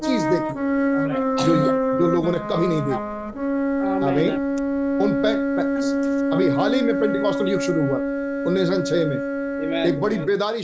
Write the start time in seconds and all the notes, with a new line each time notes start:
0.00 D#4
0.54 C#4
1.10 C4
2.22 G#3
3.33 C#4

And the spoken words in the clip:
चीज़ देखी। जो जो लोगों ने कभी नहीं देखी। हमें उन पे, पे, अभी हाल ही में पेंटिकॉस्टल युग शुरू हुआ उन्नीस सौ छह में। एक बड़ी बेदारी